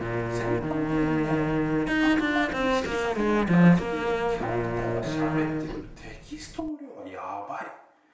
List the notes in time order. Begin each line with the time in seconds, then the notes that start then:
0.00 A#2
0.61 D#3
1.87 D#4
2.19 D4
2.52 C4
2.85 A#3
3.16 G#3
3.48 F3
3.78 A#3
4.40 A#2
5.05 D#3